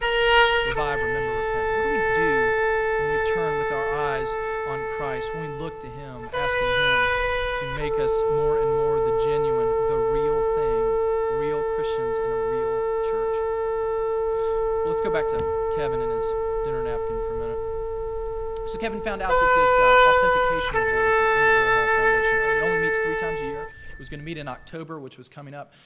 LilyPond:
\new Staff \with { instrumentName = "oboe" } { \time 4/4 \tempo 4 = 81 ais'4 a'2.~ | a'1~ | a'8 b'2 a'4.~ | a'1~ |
a'1~ | a'1~ | a'2 b'2 | a'1 | }